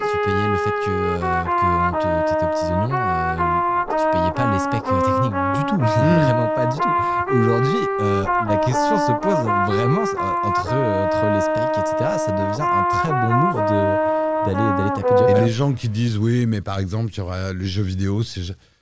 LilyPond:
\new Staff \with { instrumentName = "trombone" } { \time 4/4 \tempo 4 = 124 gis'2~ gis'8 fis'8 f'4 | dis'2 fis'4 f'4 | dis'4 cis'4 c'4 cis'4 | dis'2 f'4 g'4~ |
g'4 f'8 dis'8 d'4 dis'8 f'8 | g'4 f'4 dis'2~ | dis'2 f'4 fis'8 f'8 | dis'2 cis'4 b4 | }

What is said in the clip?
Tu payais le fait que, euh, que on te, t'étais aux petits oignons. euh, tu payais pas les specs techniques du tout, mais Mm. vraiment pas du tout. Aujourd'hui, la question se pose vraiment entre, entre les specs, etc. Ça devient un très bon move de, d'aller, d'aller taper du Et Apple. les gens qui disent oui, mais par exemple, il y aura les jeux vidéo, c'est.